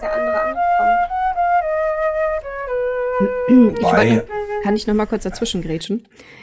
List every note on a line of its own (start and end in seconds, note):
0.00 0.53 D#5
0.54 1.07 F5
1.07 1.34 F#5
1.35 1.61 F5
1.61 2.41 D#5
2.42 2.67 C#5
2.67 3.72 B4
3.72 4.25 A#4
4.28 4.81 G#4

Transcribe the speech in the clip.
der andere ankommt. Ich wollte, kann ich noch mal kurz dazwischen grätschen?